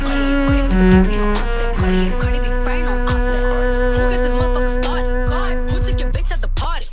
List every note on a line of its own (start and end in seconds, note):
0.00 0.69 C#4
0.69 1.04 F#3
1.05 1.40 G#3
1.40 1.75 A#3
1.76 2.10 F#3
2.10 6.11 B3